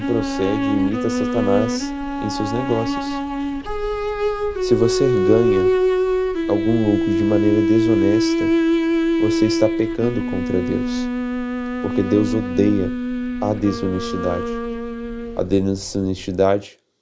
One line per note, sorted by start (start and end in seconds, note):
0.00 0.91 C#4
0.92 1.79 B3
1.79 3.61 C#4
3.65 4.55 G#4
4.55 6.34 F#4
6.34 9.98 E4
9.98 13.62 B3
13.63 15.45 A#3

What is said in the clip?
procede imita Satanás em seus negócios. Se você ganha algum lucro de maneira desonesta, você está pecando contra Deus, porque Deus odeia a desonestidade. A desonestidade